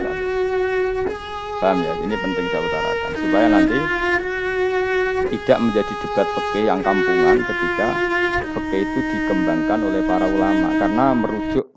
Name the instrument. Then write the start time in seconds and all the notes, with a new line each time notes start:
cello
0.00 F#4
1.07 G#4
2.10 A#4
3.15 D#4
3.67 F4
4.20 F#4
5.26 G#4
6.83 F#4
7.36 F4
8.42 D#4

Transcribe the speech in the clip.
kan. Paham ya? Ini penting saya utarakan supaya nanti tidak menjadi debat fikih yang kampungan ketika fikih itu dikembangkan oleh para ulama karena merujuk